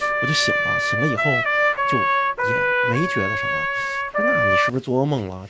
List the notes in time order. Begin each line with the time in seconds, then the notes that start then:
0.00 D5
1.16 E5
1.45 D5
1.76 C#5
2.37 B4
2.93 C#5
4.13 D5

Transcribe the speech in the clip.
我就醒了，醒了以后就也没觉得什么。他说：“那你是不是做噩梦了？